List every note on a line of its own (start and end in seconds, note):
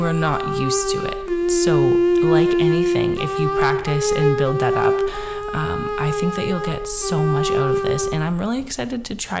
0.00 1.26 G4
1.26 3.16 F4
3.16 3.80 G4
3.85 4.45 G#4
4.45 5.09 G4
5.12 7.01 G#4
7.01 8.29 G4